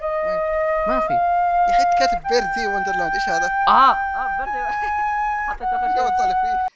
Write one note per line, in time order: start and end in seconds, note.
0.00 1.08 D#5
1.08 2.19 F5
2.23 4.44 G5
4.44 5.55 G#5
5.60 6.68 F#5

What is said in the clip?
وين؟ ما في يا أخي انت كاتب Birthday Wonderland إيش هذا؟ آه آه Birthday حطيت آخر شيء طالع فيه؟